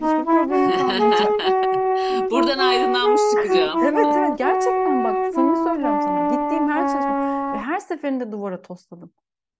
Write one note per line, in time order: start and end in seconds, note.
0.00 0.23 D#4
0.23 0.47 E4
0.47 0.93 F#4
0.97 1.40 G#4
1.40 2.30 F#4
2.30 2.53 E4
2.55 3.00 F#4
3.00 3.44 G#4
3.44 3.68 F#4
3.69 3.91 E4
3.91 4.37 D4
4.38 5.31 F#4
5.31 5.77 E4
5.78 6.69 D4
6.69 7.62 C#4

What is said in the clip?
Hiçbir problemim kalmayacak. Buradan aydınlanmış çıkacağım. Evet evet gerçekten bak samimi söylüyorum sana. Gittiğim her çalışma ve her seferinde duvara tosladım.